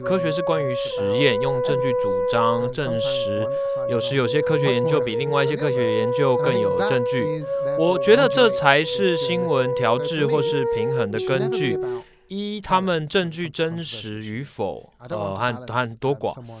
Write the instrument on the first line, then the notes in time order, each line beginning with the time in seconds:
horn
0.00 C#5
0.90 B4
2.78 C#5
4.21 B4
5.10 A#4
5.56 B4
7.40 C#5
8.80 B4
10.18 A#4
11.09 F#4